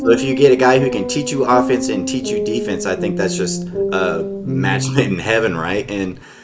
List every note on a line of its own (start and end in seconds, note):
0.00 0.74 C4
0.75 1.49 B3
1.50 2.23 C4
2.23 2.96 G#3
2.96 3.70 F3
3.73 4.44 G3
4.44 5.19 C3